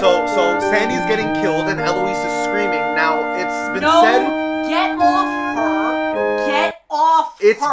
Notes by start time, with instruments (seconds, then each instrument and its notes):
0.00 tuba A#3, trombone D4, horn A#4, trumpet F5
0.29 tuba G#3
0.60 tuba G3, trumpet G5
0.90 tuba F3
1.18 tuba D#3, trombone D#4
1.76 tuba A#3, trombone D4, trumpet F5
3.80 trombone D#4, tuba D#4, trumpet G5
4.96 tuba D4, trombone F4, trumpet G#5
5.55 tuba D#4, trombone D#4, trumpet G5
6.12 tuba G#3, horn C5, trumpet G#5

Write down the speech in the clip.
So so Sandy's getting killed and Eloise is screaming. Now it's been no, said. get off her! Get off It's her!